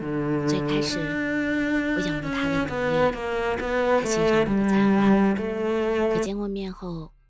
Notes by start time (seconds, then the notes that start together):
0.00 D3
0.89 D4
2.23 C#4
2.68 B3
3.13 A#3
3.59 B3
4.03 A3
4.46 G3
5.37 A3